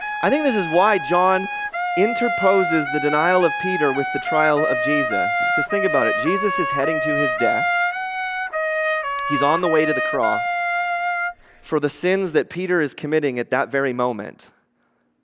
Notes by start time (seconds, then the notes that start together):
0.00 G#5
1.72 F5
2.85 F#5
3.41 G#5
3.95 F#5
4.24 F5
4.55 D#5
5.10 F5
5.69 D#5
6.24 C#5
6.82 D#5
7.38 F5
7.92 F#5
8.52 D#5
9.03 C#5
9.63 D#5
10.22 F5